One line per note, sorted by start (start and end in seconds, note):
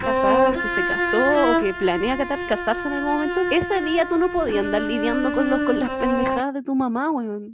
0.01 0.54 C4
0.54 1.34 F4
1.34 1.62 E4
1.62 4.48 F4
4.51 5.86 D4
5.86 6.40 C4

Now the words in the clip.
casar o que se casó o que planea casarse en algún momento, ese día tú no podías andar lidiando con, los, con las pendejadas de tu mamá, weón.